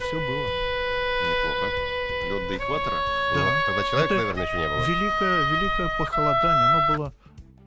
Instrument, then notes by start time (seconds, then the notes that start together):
oboe
0.00 B4
2.59 C#5
4.36 D#5
6.11 E5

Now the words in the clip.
все было. уже. Неплохо. Лед до экватора. Да. Ну, Тогда человека, Это наверное, еще не было. Великое, великое похолодание, оно было